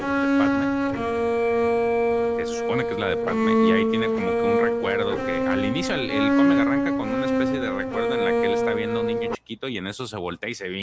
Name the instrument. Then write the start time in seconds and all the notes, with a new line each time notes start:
double bass
0.00 C#4
0.95 A#3
3.29 A3
4.18 A#3
5.16 C4
6.08 C#4
7.01 C4
7.91 A#3